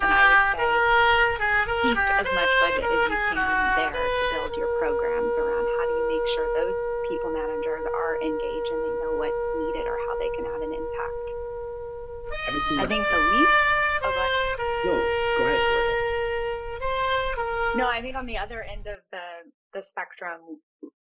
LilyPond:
\new Staff \with { instrumentName = "oboe" } { \time 4/4 \tempo 4 = 107 g'4 ais'4. gis'8 ais'8 g'8 | c''4 ais'8 gis'8 fis'4 b'4 | ais'1~ | ais'1~ |
ais'1~ | ais'2 dis''4 d''4~ | d''4 c''4 ais'2~ | ais'2 c''4 ais'4 | }